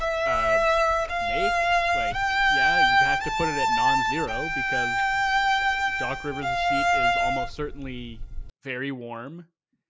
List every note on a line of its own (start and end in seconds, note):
0.00 1.07 E5
1.09 2.13 F5
2.13 3.19 G5
3.19 4.27 A5
4.28 6.41 G5
6.41 7.49 F5